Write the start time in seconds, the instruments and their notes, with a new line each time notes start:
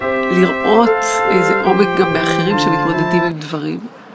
0.00 tuba C4, trombone G4, horn C5, trumpet E5
0.82 tuba A3, trombone A4, trumpet F5
1.25 tuba G3
1.63 tuba F3, trombone G4, trumpet G5
2.11 tuba E3
2.48 tuba D3, trombone F4, trumpet A5
2.90 tuba F3, trombone E4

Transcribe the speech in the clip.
לראות איזה עומק גם באחרים שמתמודדים עם דברים.